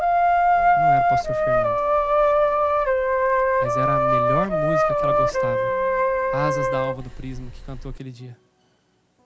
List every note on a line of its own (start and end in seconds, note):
0.00 1.23 F5
1.23 1.64 D#5
1.64 2.85 D5
2.85 3.64 C5
3.64 4.46 D5
4.49 4.90 D#5
4.90 5.31 D5
5.33 6.98 C5